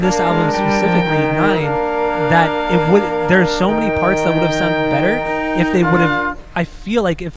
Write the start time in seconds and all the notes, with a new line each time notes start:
0.00 A#3 D4 A#4 F5
0.27 G#3
0.51 G3 G5
0.83 F3
1.05 D#3 D#4
1.57 A#3 D4 F5
3.68 D#3 D#4 G5
5.25 D#4
5.80 D4 F4 F5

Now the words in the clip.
this album specifically, Nine, that it would. There's so many parts that would have sounded better if they would have. I feel like if